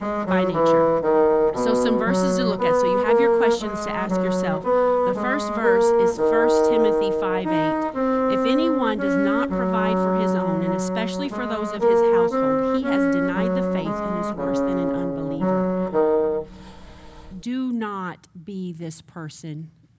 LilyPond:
\new Staff \with { instrumentName = "bassoon" } { \time 4/4 \tempo 4 = 117 gis8 fis8 e4 dis4 b,4 | fis4 b4 ais4 gis4 | fis4 b4 gis4 ais4 | dis2~ dis8 dis'4 c'8~ |
c'4. cis'4 fis4.~ | fis2 gis4 ais4 | c'4 cis'4 fis4 gis4 | cis2 fis4 dis4 | }